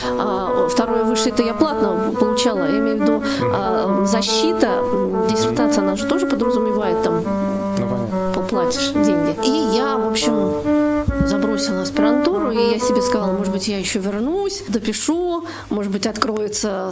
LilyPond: \new Staff \with { instrumentName = "bassoon" } { \time 4/4 \tempo 4 = 141 b,4 b4 a4 gis4 | a4 b4 cis'4 d'8 cis'8 | b8 a8 g4 a4 b4 | a4 d'4 cis'4 b4 |
a4 g2 fis4 | b8 cis'8 d'4 a2 | d4 d'4 cis'2 | d'4 gis8 ais8 b4 fis4 | }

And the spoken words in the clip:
а, второе высшее это я платно получала. Я имею в виду а, защита, диссертация, она же тоже подразумевает там Ну понятно. поплатишь деньги. И я, в общем, забросила аспирантуру, и я себе сказала, может быть, я еще вернусь, допишу, может быть, откроется